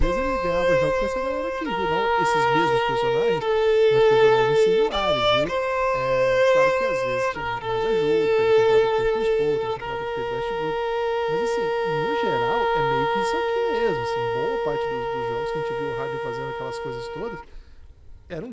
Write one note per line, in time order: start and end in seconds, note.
0.01 1.64 C5
1.64 3.41 A#4
3.41 4.91 A4
4.91 5.45 D5
5.48 7.34 C5
7.34 7.61 A#4
7.61 9.79 A4
9.79 17.43 A#4